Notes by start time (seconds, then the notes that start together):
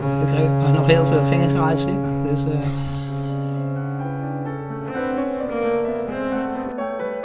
0.00 C#3
4.88 C4
5.49 A#3
6.09 C4